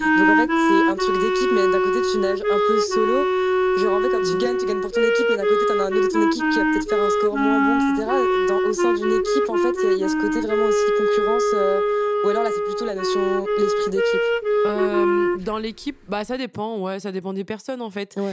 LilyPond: \new Staff \with { instrumentName = "clarinet" } { \time 4/4 \tempo 4 = 125 dis'4 e'4 fis'2~ | fis'4 gis'4 fis'2~ | fis'2~ fis'16 ais'4 gis'8.~ | gis'16 fis'8 e'8 dis'4 gis'4 cis'8.~ |
cis'8. fis'4. f'8 fis'8 gis'8 f'16~ | f'16 fis'8 dis'4 gis'2~ gis'16~ | gis'2. fis'4 | gis'4 ais'4 gis'8. fis'16 f'4 | }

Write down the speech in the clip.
donc en fait c'est un truc d'équipe, mais d'un côté tu nages un peu solo. Genre en fait quand tu mhm. gagnes, tu gagnes pour ton équipe, mais d'un côté t'en as un autre de ton équipe qui va peut-être faire un score moins bon, etc. Dans, au sein d'une équipe, en fait, il y a, y a, ce côté vraiment aussi concurrence, euh, ou alors là c'est plutôt la notion, l'esprit d'équipe. Euh, dans l'équipe, bah ça dépend, ouais, ça dépend des personnes en fait.